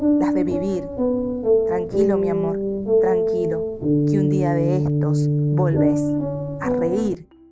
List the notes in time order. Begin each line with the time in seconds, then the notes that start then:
0.00 D4
0.50 C#4
0.97 B3
1.43 A3
1.92 G3
2.85 A3
3.81 D3
5.75 D4
6.19 C#4
6.64 B3